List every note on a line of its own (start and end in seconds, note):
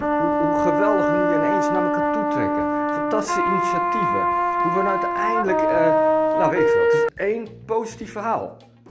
0.00 3.27 D4
3.27 5.45 F4
5.45 6.55 D#4
6.55 7.09 A#4